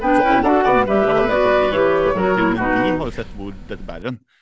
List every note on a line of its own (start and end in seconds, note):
0.00 0.21 B3
0.00 0.23 D4
0.00 0.42 B4
0.00 0.42 G5
0.22 0.42 C#4
0.22 0.44 E4
0.42 0.64 D4
0.42 0.86 F#4
0.42 0.64 A4
0.42 0.85 F#5
0.64 0.86 B3
0.64 0.85 D5
0.86 1.06 G3
0.86 1.28 G4
0.86 2.14 B4
0.86 1.29 E5
1.06 1.27 A3
1.28 1.70 B3
1.28 1.72 F#4
1.28 1.71 D5
1.70 2.12 E3
1.70 2.15 G4
1.70 2.57 C#5
2.15 2.57 F#3
2.15 2.35 F#4
2.15 2.55 A#4
2.35 2.56 E4
2.55 3.00 B2
2.55 3.02 D#4
2.55 2.98 F#4
2.55 3.01 B4